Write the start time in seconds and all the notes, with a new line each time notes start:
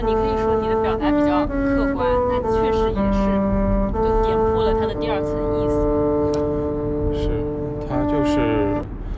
0.00 A3
0.99 D4
1.47 C#4
1.96 B3
2.42 A3
2.94 G3
3.92 A3
4.93 D3
7.88 D4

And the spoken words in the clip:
你可以说你的表达比较客观，但确实也是就点破了它的第二层意思嘛，对吧？是，它就是